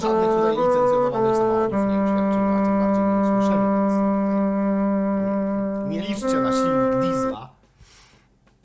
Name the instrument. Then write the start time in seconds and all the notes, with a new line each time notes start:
bassoon
0.00 A3
0.54 B3
1.12 A3
1.70 G3
6.20 C4